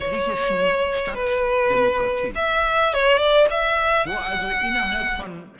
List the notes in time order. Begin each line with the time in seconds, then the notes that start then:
0.00 C#5
1.14 B4
2.35 E5
2.93 C#5
3.17 D5
3.50 E5
4.06 F#5